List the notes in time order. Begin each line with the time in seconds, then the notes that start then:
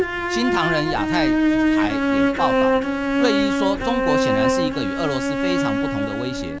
0.00 F4
0.96 D#4
1.88 C#4
2.37 C4
2.82 C#4
3.80 C4
4.71 C#4